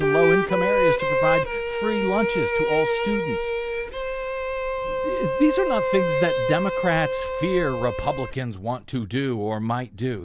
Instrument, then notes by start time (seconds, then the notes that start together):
violin
0.00 G4
0.48 B4
0.97 C5
1.45 A#4
3.92 C5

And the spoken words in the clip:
in low income areas to provide free lunches to all students. These are not things that Democrats fear Republicans want to do or might do.